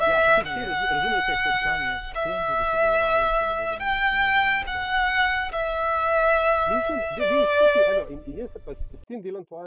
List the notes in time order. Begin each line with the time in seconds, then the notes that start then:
0.00 E5
0.45 F#5
2.15 E5
3.79 G5
4.67 F#5
5.52 E5
7.19 D5